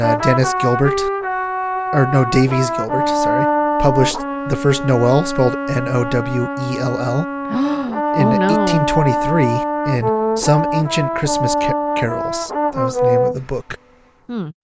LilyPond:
\new Staff \with { instrumentName = "trombone" } { \time 4/4 \tempo 4 = 144 d'8 e'8 fis'4 g'4 fis'4~ | fis'2 e'4 d'4~ | d'2 cis'2~ | cis'1~ |
cis'2. d'4~ | d'1 | a4 d'4 e'4 d'4~ | d'4 e'4 d'8 c'8 b4 | }